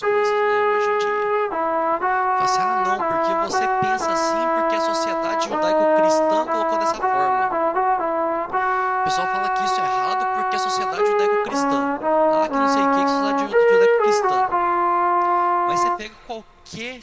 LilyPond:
\new Staff \with { instrumentName = "trombone" } { \time 4/4 \tempo 4 = 120 gis'2. e'4 | fis'2 e'4 fis'4 | e'2. dis'4~ | dis'4 e'4 fis'4 e'8 fis'8 |
e'4 fis'2.~ | fis'2 gis'4 cis'4 | dis'4 cis'2 ais'4 | gis'8 fis'8 f'2. | }